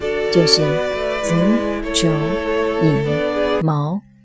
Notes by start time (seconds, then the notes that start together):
0.00 D4 F#4 A4 D5
0.31 C#4
0.59 B3 B4
0.93 A3
1.22 G#3 E4
1.82 A3 A4 C#5
3.03 B3 D4 D5
3.33 G#4